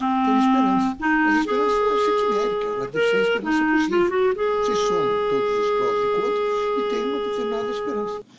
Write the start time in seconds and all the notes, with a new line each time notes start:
0.00 C4
0.99 D#4
1.44 G#4
2.93 A#4
3.42 D#4
3.89 F4
4.09 F#4
4.35 G#4